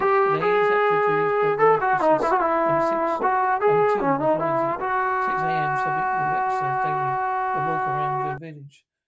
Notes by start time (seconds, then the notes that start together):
0.00 G4
0.41 G#4
1.58 A4
1.81 F#4
2.00 D#4
2.22 E4
2.31 F#4
2.40 E4
3.22 F#4
3.60 G#4
4.00 C#4
4.19 D#4
4.39 E4
4.80 F#4